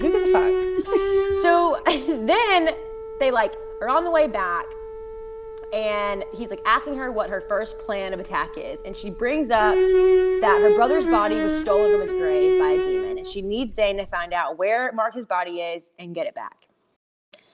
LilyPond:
\new Staff \with { instrumentName = "viola" } { \time 4/4 \tempo 4 = 144 fis'2 g'2 | a'1~ | a'1~ | a'1~ |
a'1~ | a'2. fis'4~ | fis'4 gis'4 fis'8 e'8 dis'4 | gis'4 fis'2. | }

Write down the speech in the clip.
Who gives a fuck? so then they like are on the way back, and he's like asking her what her first plan of attack is, and she brings up that her brother's body was stolen from his grave by a demon, and she needs Zane to find out where Marcus's body is and get it back.